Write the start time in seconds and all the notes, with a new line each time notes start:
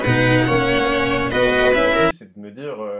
0.00 B2 D#4 B4 F#5
0.47 A#3 C#4 C#5
1.30 B3 F#4 B4 D#5
1.74 C#4 E4 E5
1.93 A#4